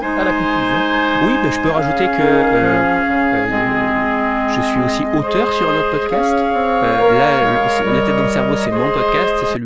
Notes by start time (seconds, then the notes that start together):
0.00 G#3 D#4 C5 G#5
1.73 C#3 C#4 G#4 F5
2.18 D#3
2.60 F3
3.07 C#3
3.47 G#3 C4 D#5
5.22 G#4 C5
6.10 C#4 C#5 F5
6.53 C4
6.95 A#3 A#4
7.40 G#3
7.84 G3 D#5
8.70 G#3 G#4 C5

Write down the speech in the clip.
à la conclusion? Oui, bah, je peux rajouter que je suis aussi auteur sur un autre podcast. là, La tête dans le cerveau, c'est mon podcast, c'est celui